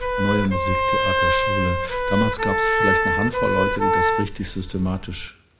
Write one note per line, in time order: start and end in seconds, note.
0.00 0.47 B4
0.50 1.89 C5
1.89 2.36 B4
2.38 3.31 A4
3.32 3.79 B4
3.79 4.25 A4